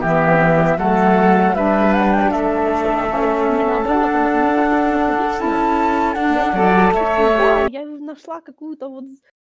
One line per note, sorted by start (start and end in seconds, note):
0.00 0.77 E3
0.00 0.78 B3
0.00 0.77 G4
0.00 0.78 E5
0.77 1.53 F#3
0.77 1.55 A3
0.77 1.55 A4
0.77 1.54 F#5
1.53 2.30 G3
1.53 3.08 D4
1.53 2.31 B4
1.53 1.92 E5
1.92 2.12 F#5
2.12 2.30 G5
2.30 3.84 A3
2.30 6.54 A4
2.30 3.84 E5
3.08 3.85 C#4
3.86 5.37 D4
3.86 5.40 D4
3.86 5.40 F#5
5.37 6.15 C#4
5.37 6.14 E4
5.37 6.13 A5
6.13 6.53 D4
6.13 6.55 D4
6.13 6.90 F#5
6.53 6.91 F#3
6.53 7.32 A4
6.53 6.92 D5
6.92 7.68 A3
6.92 7.68 C#5
6.92 7.68 E5
7.34 7.68 G4